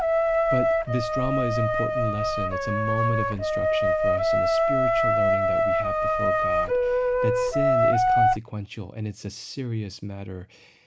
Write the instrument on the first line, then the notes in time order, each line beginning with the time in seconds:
flute
0.00 E5
0.86 D#5
2.50 C#5
3.39 D#5
4.17 E5
5.82 D#5
6.67 B4
7.51 E5
7.92 F#5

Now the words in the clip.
But this drama is an important lesson. It's a moment of instruction for us in the spiritual learning that we have before God. That sin is consequential and it's a serious matter.